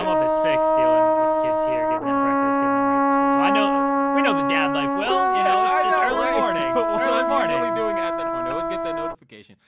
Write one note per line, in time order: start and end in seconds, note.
0.00 2.01 D#4
2.01 5.06 C#4
5.08 6.10 F#4
6.11 9.15 E4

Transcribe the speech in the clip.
I'm up at six dealing with the kids here, getting them breakfast, getting them ready for school. So I know we know the dad life well. You yeah, know, it's, know, it's early right? mornings. So early I'm mornings. usually doing at that point, I always get that notification.